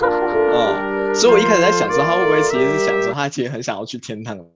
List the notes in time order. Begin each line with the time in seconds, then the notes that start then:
0.00 A#3 D4 F4 A#4
0.32 A3
0.63 G3 G4
0.96 A#4
1.25 F3 F4 C5
1.59 A4
1.89 A#3 A#4 D5
2.21 A3
2.50 G3 G4 E5